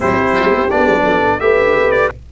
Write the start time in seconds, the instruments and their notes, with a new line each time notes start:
0.00 tuba C4, trombone E4, horn G4, trumpet C5
0.70 tuba B3, trombone D4, trumpet D5
1.03 horn A4
1.39 tuba A3, trombone G4, horn B4, trumpet E5
1.91 trumpet D5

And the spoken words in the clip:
Se, salió el código fuente de Android 12.